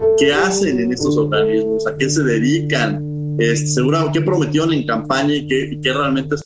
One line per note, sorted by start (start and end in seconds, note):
0.00 0.33 A3
0.33 0.66 G3
0.66 0.99 F#3
1.00 1.32 D3
1.32 1.97 A3
1.97 6.42 D3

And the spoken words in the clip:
qué hacen en estos organismos, a qué se dedican, este, seguramente qué prometieron en campaña y qué, realmente es